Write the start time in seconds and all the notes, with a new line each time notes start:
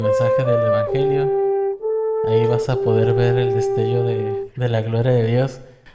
0.00 C5
0.44 D5
0.88 G4
1.80 A4
2.71 G4